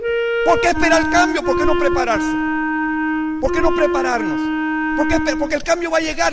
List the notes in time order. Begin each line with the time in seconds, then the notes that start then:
0.00 A#4
0.70 D#4
1.40 F4
2.07 D#4
3.44 F4
4.13 D#4